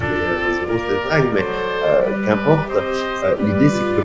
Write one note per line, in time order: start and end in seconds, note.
0.00 0.33 D4
0.00 1.00 F4
0.00 0.67 A4
0.00 2.68 D5
0.33 0.66 C4
0.66 1.33 A#3
0.66 1.34 A#4
1.01 1.35 G4
1.36 2.02 F#3
1.36 2.02 A4
1.36 2.04 C5
2.02 2.68 G3
2.02 3.70 G4
2.02 2.68 B4
2.68 3.35 C4
2.68 3.35 C5
2.68 3.36 D#5
3.37 4.03 G3
3.37 4.03 B4
3.37 4.03 D5
3.70 4.03 F4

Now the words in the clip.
des, des, euros, c'était des drachmes, mais qu'importe, l'idée c'est qu'il ne peut